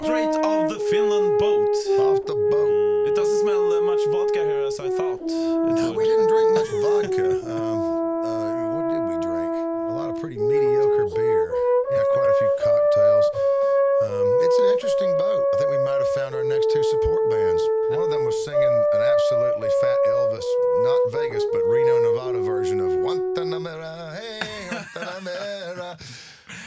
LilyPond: \new Staff \with { instrumentName = "horn" } { \time 4/4 \tempo 4 = 81 dis'4 gis'4. g'8 gis'4~ | gis'2~ gis'8 fis'8 e'4 | a'4 gis'8 fis'8 e'2~ | e'2 gis'4 a'8 b'8 |
cis''4 d''4 cis''4 b'4 | cis''2 a'2~ | a'4 d''4. cis''4 b'8~ | b'8 ais'16 gis'16 ais'4 fis'2 | }